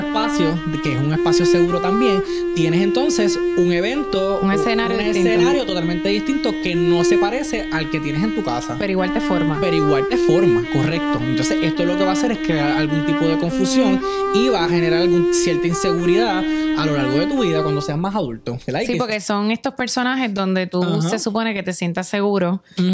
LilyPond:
\new Staff \with { instrumentName = "viola" } { \time 4/4 \tempo 4 = 107 d'4 dis'4 f'4 g'4 | f'2. g'4~ | g'4 f'4 dis'2 | f'4 dis'2. |
d'4 g'4 f'4 dis'8 d'8 | dis'4 d'4 dis'4 d'4 | c'4 g'4 f'2 | g'8 f'8 dis'4 d'4 g'4 | }